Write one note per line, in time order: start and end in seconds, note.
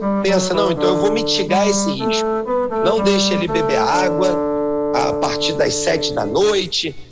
0.00 0.24 G3
0.27 0.51 F#3
0.51 0.74 E3
0.74 1.47 D3
1.47 1.96 G3
1.98 2.44 A3
2.44 2.69 B3
2.69 2.93 A3
2.96 3.45 G3
3.46 3.88 A3
3.88 6.56 D3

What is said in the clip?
pensa, não, então eu vou mitigar esse risco. Não deixa ele beber água a partir das sete da noite.